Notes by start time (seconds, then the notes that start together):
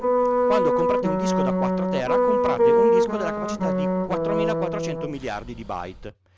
0.00 B3
1.02 F#3
2.04 B3
2.57 A#3
3.06 G#3
3.58 F#3
4.07 E3